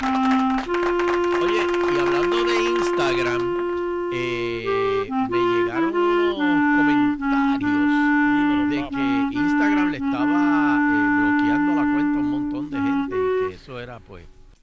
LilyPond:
\new Staff \with { instrumentName = "clarinet" } { \time 4/4 \tempo 4 = 142 c'4. f'2~ f'8~ | f'1~ | f'2. g'4 | c'8 f'4 e'8 f'4 d'4~ |
d'4 cis'4 d'2~ | d'4 cis'4 d'4. cis'8 | d'1~ | d'2 cis'4 fis'4 | }